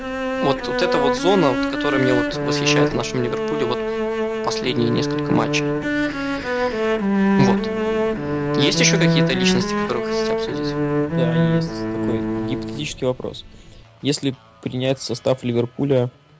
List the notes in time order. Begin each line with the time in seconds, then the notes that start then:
0.00 C4
0.59 B3
1.17 C#4
1.73 D4
2.32 D3
2.91 A3
4.67 D3
5.82 D4
6.12 C#4
6.42 B3
6.71 A3
6.99 G3
7.58 A3
8.16 D3
8.73 E3
9.32 F#3
9.60 G#3
9.89 A3
10.51 D3
11.09 E3
11.66 A2